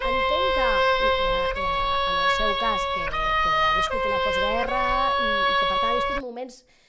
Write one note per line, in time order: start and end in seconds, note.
0.00 1.54 C5
1.54 3.10 C#5
3.12 3.90 D#5
3.90 4.67 C5
4.67 6.21 C#5